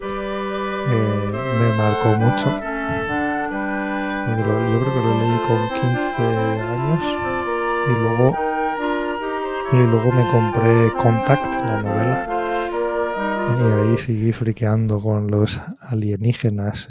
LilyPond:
<<
  \new Staff \with { instrumentName = "flute" } { \time 4/4 \tempo 4 = 137 d''2. e''4 | fis''4 g''8 e''4. fis''4 | g''2. a''4~ | a''4 g''2 a''4~ |
a''4 ais''2 g''4 | ais''2. a''4 | g''8 a''16 ais''16 g''2 f''4~ | f''4 d''4 dis''4 c''4 | }
  \new Staff \with { instrumentName = "oboe" } { \time 4/4 b'2. c''4~ | c''4 b'4 a'2 | b'2 c''2~ | c''1 |
d''2. ais'4~ | ais'4. c''8 cis''8 c''4. | d''4 c''4. ais'8 a'4 | c''4 ais'2. | }
  \new Staff \with { instrumentName = "clarinet" } { \time 4/4 g'1 | a'4 d'4 cis'4 d'4~ | d'2 g'2 | f'4 e'8 f'8 g'8 e'8 f'4~ |
f'2. dis'4 | f'4 g'2 f'4~ | f'4. d'8 e'4 c'4 | f'2 dis'8 f'8 g'4 | }
  \new Staff \with { instrumentName = "bassoon" } { \time 4/4 g2. c'4 | a4 g4 a4 d4 | g2 e4 f8 g8 | a8 b8 c'8 d'8 e'8 c'8 f'8 e'8 |
d'8 c'8 ais2 dis4 | d'4 dis'4 e'4 f'4 | ais4 c'4 c4 f4 | a4 ais4 g4 dis4 | }
>>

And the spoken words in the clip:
Eh, me marcó mucho. Porque yo creo que lo leí con 15 años. Y luego, y luego me compré Contact, la novela. Y ahí seguí friqueando con los alienígenas.